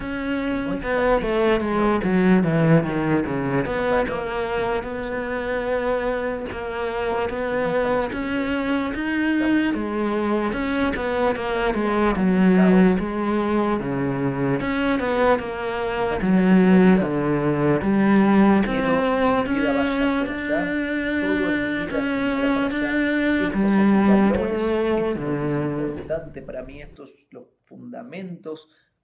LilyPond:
\new Staff \with { instrumentName = "cello" } { \time 4/4 \tempo 4 = 74 cis'4 b8 a8 gis8 fis8 e8 dis8 | cis8 b8 ais4 b2 | ais4 b4 cis'4 dis'4 | gis4 cis'8 b8 ais8 gis8 fis4 |
gis4 cis4 cis'8 b8 ais4 | fis4 d4 g4 c'4 | cis'4 d'2 cis'4 | d'4 g4 a4 d4 | }